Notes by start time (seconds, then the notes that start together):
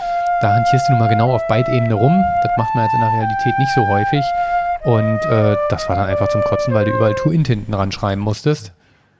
0.00 F5
1.26 E5
1.93 F5
2.57 A5
3.21 G5
4.14 F5
4.80 D#5
5.40 D5
5.74 D#5
5.89 F5
6.06 D5
6.69 C5